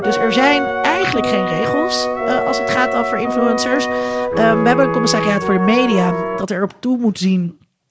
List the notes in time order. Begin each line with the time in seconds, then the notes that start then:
0.00 A#3 F#4 C#5 F#5
1.12 B3 B4 D#5
2.15 A#3 C#5 E5
3.23 B3 B4 D#5
4.31 E3 G#4 C#5
5.38 F#3 F#4 A#4
5.91 E4